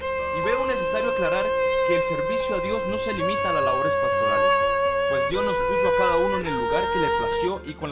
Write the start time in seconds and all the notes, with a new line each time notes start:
0.00 C5
3.18 C#5
5.34 B4
6.44 A#4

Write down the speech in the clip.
Y veo necesario aclarar que el servicio a Dios no se limita a las labores pastorales, pues Dios nos puso a cada uno en el lugar que le plació y con